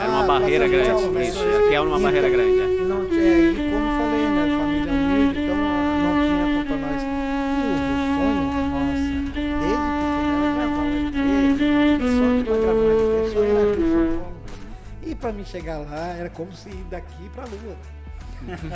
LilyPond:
\new Staff \with { instrumentName = "viola" } { \time 4/4 \tempo 4 = 135 fis'2. gis'4 | fis'2. e'4 | d'2. cis'4 | d'2. cis'4~ |
cis'1~ | cis'4 d'2.~ | d'4 cis'4 d'4 b4 | a2 gis4 e4 | }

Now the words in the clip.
Era uma barreira grande, Paulo, né? isso, era, que era uma Então, barreira grande, é. E, não, é, e como falei, né? Família humilde, então não tinha para nós. E o meu sonho, nossa, desde pequeno era gravar o LP. E só que para gravar um LP só era Rio e São Paulo. né? E para mim chegar lá era como se ir daqui para a Lua.